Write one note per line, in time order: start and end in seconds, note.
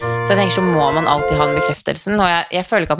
0.00 0.59 A#2
0.00 1.74 F4
0.00 1.15 A#4
0.00 0.86 D5
0.62 1.17 A#3
0.86 1.15 E5
1.17 1.74 A3
1.17 1.74 C5
1.17 1.74 F5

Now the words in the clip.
Så jeg tenker så må man alltid ha den bekreftelsen, og jeg, jeg føler ikke